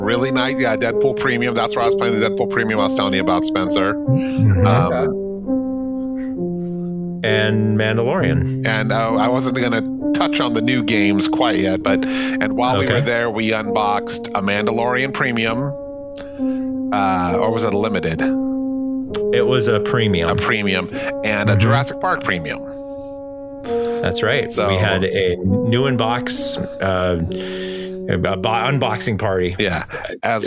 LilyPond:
\new Staff \with { instrumentName = "tuba" } { \time 4/4 \tempo 4 = 66 c'4 gis4 g4 c'8 dis'8 | d'8 c'8 b8 g8 c'4 f4 | g4 c4 c'4 d'4 | dis'4 c'4 cis'4 ais4 |
gis4 cis'4 c'4 ais4 | c'4 gis2 cis'4~ | cis'2 ais4 fis4 | b4 cis'4 fis2 | }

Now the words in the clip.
really nice, yeah, Deadpool Premium. That's where I was playing the Deadpool Premium. I was telling you about Spencer. Mhm. Um, Okay. And Mandalorian. and uh, I wasn't going to touch on the new games quite yet, but and while we were there, we unboxed a Mandalorian Premium, uh, or was it a limited? It was a premium. A premium and a Mhm. Jurassic Park Premium. That's right. So- we had a new inbox, uh, a bo- unboxing party. Yeah, as